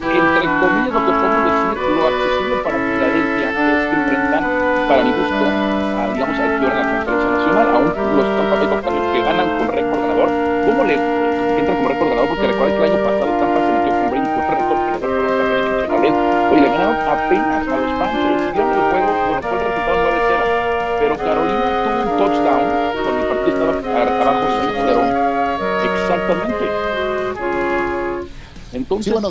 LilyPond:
<<
  \new Staff \with { instrumentName = "flute" } { \time 4/4 \tempo 4 = 68 b'4 cis''4 d''4 e''4 | fis''2 e''2 | d''4 e''4 f''2~ | f''2 d''4 f''4 |
g''4 dis''4 f''4 g''4 | gis''4 g''4 f''2 | fis''4 f''4 dis''4 fis''4 | f''4 dis''2 cis''4 | }
  \new Staff \with { instrumentName = "oboe" } { \time 4/4 g'8 fis'8 e'4 b'4 a'4~ | a'4 b'2 a'8 g'8 | f'4 ais'4 c''4 ais'4~ | ais'1~ |
ais'4 c''4 ais'2 | c''4 ais'8 c''8 d''2 | dis''4 ais'2 dis''4~ | dis''8 cis''4. c''4 gis'4 | }
  \new Staff \with { instrumentName = "clarinet" } { \time 4/4 e'8 d'8 cis'4 fis'4 e'4 | d'2. cis'4 | d'4 g'4 f'8 dis'8 d'4~ | d'2 g'4 f'4 |
dis'8 f'8 g'4 f'4 dis'4~ | dis'8 f'8 g'8 gis'8 ais'2 | gis'2 fis'4 gis'4~ | gis'4 ais'4 gis'8 fis'8 f'4 | }
  \new Staff \with { instrumentName = "bassoon" } { \time 4/4 e4 a4 b4 cis'4 | d'8 cis'8 b8 a8 g4 a4 | ais4 g4 a4 ais4~ | ais2 g4 d'4 |
dis'4 c'4 d'4 dis'4 | c'8 d'8 dis'4 ais2 | c'4 d'4 dis'8 cis'8 c'4 | cis'4 fis4 gis4 cis4 | }
>>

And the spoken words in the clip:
entre comillas, lo que podemos decir, lo accesible para Filadelfia es que enfrentan, para mi gusto, a, digamos, al peor en la conferencia nacional. Aún los Tampa Bay Buccaneers que ganan con récord ganador. ¿Cómo le que entran como récord ganador? Porque recuerda que el año pasado Tampa se metió con Brady con récord perdedor, fueron campeones divisionales. Oye, le ganaron apenas a los Panthers. Si vieron el juego, bueno, fue el resultado 9-0. Pero Carolina tuvo un touchdown cuando el partido estaba abajo 6-0. Exactamente. Entonces, sí, bueno,